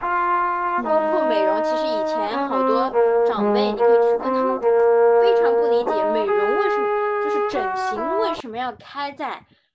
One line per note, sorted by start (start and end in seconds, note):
0.01 0.84 F4
0.84 2.31 D#4
2.31 2.50 C#4
2.50 2.92 C4
2.92 3.34 A#3
3.36 3.77 G#3
3.77 4.19 A#3
4.22 4.60 C4
4.60 5.86 A#3
5.87 6.27 D#4
6.27 7.53 G#4
7.54 7.96 F#4
7.96 8.38 E4